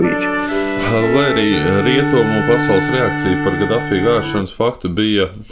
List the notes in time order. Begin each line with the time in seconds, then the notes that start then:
0.00 F#3 D4 A4 D5
0.48 G3 B4 E5
0.97 A3 C#4 A4
1.47 D3 D4 F#5
4.18 E4